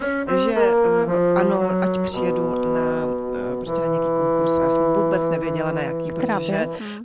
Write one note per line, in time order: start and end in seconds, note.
0.00 0.26 C#4
0.26 0.52 C4
0.55 1.06 A#3
1.06 1.58 F3
1.58 2.10 F#3
2.12 3.65 B2
3.65 6.78 E3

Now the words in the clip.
že eh, ano, ať přijedu na, eh, prostě na nějaký konkurs. A já jsem vůbec nevěděla na jaký, protože, hmm.